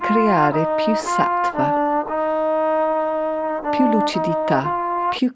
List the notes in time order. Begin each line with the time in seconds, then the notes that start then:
0.00 F4
0.52 D#4
1.05 F4
1.54 D4
2.08 D#4
3.63 D4
4.12 D#4
4.63 F4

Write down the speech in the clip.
creare più sattva, più lucidità, più